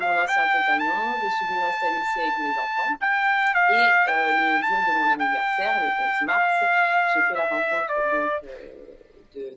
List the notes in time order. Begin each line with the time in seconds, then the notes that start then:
0.00 F5
0.28 G5
0.79 A5
3.00 G5
3.54 F5
4.07 G5
4.62 A5
5.19 G5
6.27 F5
7.34 E5
7.88 D5